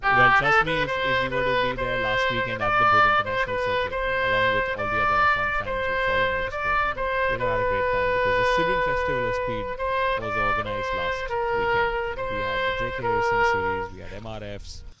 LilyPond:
\new Staff \with { instrumentName = "oboe" } { \time 4/4 \tempo 4 = 138 g'4 a'8 b'8 c''4 b'4 | c''2 d''4. c''8 | b'4 c''2 d''4~ | d''4 c''2 d''4 |
c''4 b'2.~ | b'2~ b'8 c''4 d''8~ | d''8 c''4. ais'2 | c''2 ais'2 | }